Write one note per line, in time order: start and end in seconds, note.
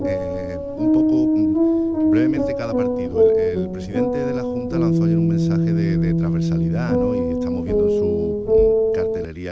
0.00 0.78 C#4
0.78 1.54 D#4
1.54 1.93 E4
1.93 2.32 D#4
2.36 2.71 C#4
2.71 3.11 B3
3.15 3.53 A3
3.53 3.93 F#3
3.94 4.70 B3
4.70 6.88 E3
6.88 7.67 B3
7.67 8.45 G#3
8.46 9.25 A3